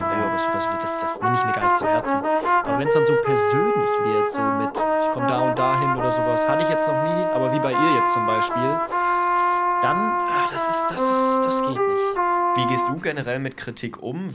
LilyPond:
\new Staff \with { instrumentName = "trombone" } { \time 4/4 \tempo 4 = 148 e'2. fis'4 | f'8 dis'8 cis'8 dis'8 f'8 cis'8 ais'4 | gis'2~ gis'8. cis'4 dis'16~ | dis'8. cis'8 dis'8 f'4 dis'4~ dis'16~ |
dis'2. f'4~ | f'4 e'4 f'2~ | f'2 e'4 c'4~ | c'4 g'4 f'2 | }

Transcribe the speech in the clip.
in Ruhe, Ja. was, was, das, das nehme ich mir gar nicht zu Herzen. Aber wenn es dann so persönlich wird, so mit, ich komme da und da hin oder sowas, hatte ich jetzt noch nie, aber wie bei ihr jetzt zum Beispiel, dann, ah, das ist, das ist, das geht nicht. Wie gehst du generell mit Kritik um?